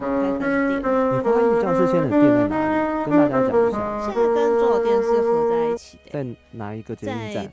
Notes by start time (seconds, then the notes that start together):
0.00 C#3
0.39 C#4
0.82 C4
1.23 A#3
1.64 C4
2.10 D4
2.49 D#4
3.09 D4
3.31 C4
3.51 A#3
3.71 G#3
4.13 A#3